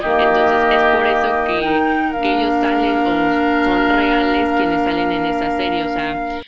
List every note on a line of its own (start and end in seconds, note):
0.00 2.16 D#3
0.00 1.62 A#3
0.00 1.62 G4
0.00 1.60 D#5
1.60 2.15 D#4
1.60 6.43 A#4
1.60 2.12 G5
2.12 6.43 A#3
2.12 6.43 D4
2.12 6.41 F5